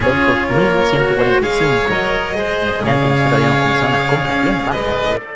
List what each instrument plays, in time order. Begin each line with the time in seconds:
0.00 double bass C#4, cello F4, oboe G#4, violin C#5
0.48 double bass A#3, oboe A#4
0.96 cello F#4
1.17 oboe C5
1.40 double bass G#3, cello G#4, oboe C#5, violin F5
1.88 double bass F#3, cello A#4, violin D#5
2.34 double bass G#3, cello G#4, oboe C5
2.83 double bass C#3, oboe C#5, violin F5
4.25 double bass C#4
4.70 double bass G#3, oboe B4, violin D#5